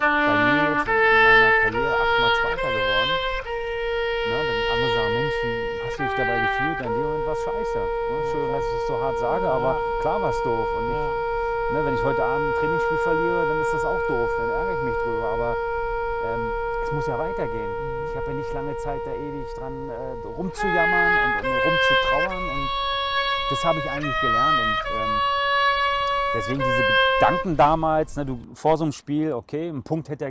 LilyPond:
\new Staff \with { instrumentName = "oboe" } { \time 4/4 \tempo 4 = 70 d'4 a'4 ais'4 c''4 | ais'2. g'4 | ais'1~ | ais'1~ |
ais'1~ | ais'1 | gis'4 c''4 cis''2 | dis''4 cis''2 c''4 | }